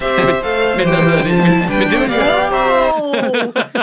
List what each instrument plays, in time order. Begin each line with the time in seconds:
0.00 cello C4, viola G4, violin C5 E5
0.42 cello A3, viola A4, violin F5
0.82 cello E3, viola G4, violin G5
1.24 cello F3, viola F4, violin A5
1.45 viola E4
1.66 cello G3, viola D4, violin B4 G5
1.90 cello A3, violin C#5
1.98 violin C5
2.07 cello B3, viola G4, violin D5 F5
2.49 cello C4, violin C5 E5